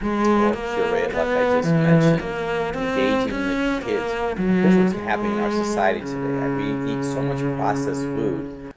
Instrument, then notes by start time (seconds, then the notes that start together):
cello
0.01 G#3
0.54 A#3
1.13 B3
1.63 E3
2.19 A#3
2.74 C4
3.30 C#4
3.81 A#3
4.37 F#3
4.91 G#3
6.00 C#3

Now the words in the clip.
or puree it like I just mentioned, engaging the kids. Here's what's happening in our society today. We eat so much processed food